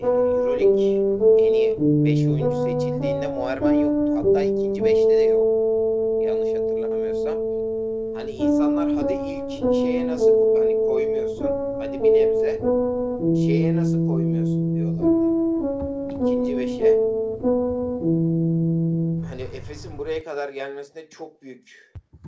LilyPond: \new Staff \with { instrumentName = "tuba" } { \time 4/4 \tempo 4 = 100 b4 g4 a4 d4 | b4 cis'4 d'4 g4 | a1~ | a2 d'4 cis'4 |
b4 a2 cis'4 | a4 b4 e2~ | e4 e'4 cis'4 b4 | a4 b4 e2 | }